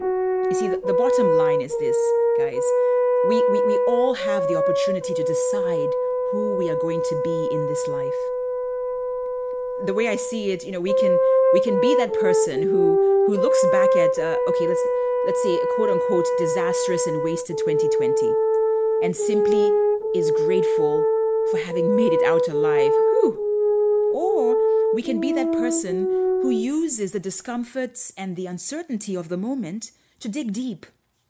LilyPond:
\new Staff \with { instrumentName = "horn" } { \time 4/4 \tempo 4 = 72 fis'4 b'4 ais'4 b'4~ | b'4 cis''4 b'2~ | b'1~ | b'4 c''4 b'8 a'8 g'4 |
c''4 b'2.~ | b'4 a'2 gis'4 | a'2 b'4 a'4 | gis'4 a'4 e'4 fis'4 | }